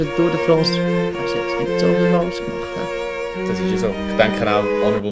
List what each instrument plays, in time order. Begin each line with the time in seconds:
0.00 cello A#3, viola F4, violin A#4 C#5
0.55 cello F3, violin C5
0.86 violin A4
1.11 cello A#3, violin A#4 C#5
1.64 cello F3, violin A4 C5
2.19 cello A#3, violin A#4 C#5
3.33 cello F#3, viola F#4
3.88 cello G3, viola D#4, violin D#5
4.45 cello G#3, violin G#4 B4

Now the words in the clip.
der Tour de France. Hast du jetzt nicht so viel falsch gemacht. He? Das ist ja so. Ich denke auch, Honorable